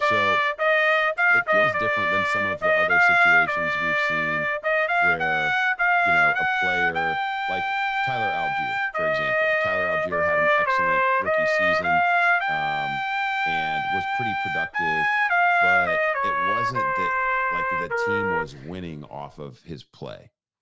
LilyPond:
\new Staff \with { instrumentName = "trumpet" } { \time 4/4 \tempo 4 = 104 d''4 dis''4 f''8 dis''8 d''4~ | d''8 dis''8 f''4 d''2 | dis''8 f''8 fis''4 f''4 fis''4 | g''2.~ g''8 dis''8~ |
dis''4. d''4 c''4 dis''8~ | dis''8 f''4 g''2~ g''8~ | g''4. gis''4 f''4 dis''8 | cis''4 c''2 ais'4 | }